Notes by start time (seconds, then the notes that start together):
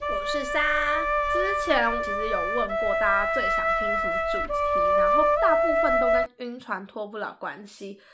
0.00 D5
2.68 E5
4.48 D5
5.36 E5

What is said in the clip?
我是沙，之前其实有问过大家最想听什么主题，然后大部分都跟晕船脱不了关系。